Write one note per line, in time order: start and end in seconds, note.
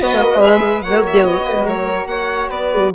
0.00 0.41 B3
0.00 0.39 F#4
0.00 0.83 B4
0.00 0.42 D#5
0.39 0.84 G#3
0.39 0.81 G#4
0.39 0.81 E5
0.81 1.25 A#3
0.81 2.90 F#4
0.81 1.44 C#5
0.81 1.02 F#5
1.06 1.24 E5
1.24 1.66 B3
1.24 1.66 D#5
1.44 1.65 B4
1.65 2.06 F#3
1.65 2.07 A#4
1.65 2.07 C#5
2.06 2.47 A#3
2.06 2.49 C#5
2.06 2.49 F#5
2.49 2.90 B3
2.49 2.90 B4
2.49 2.90 D5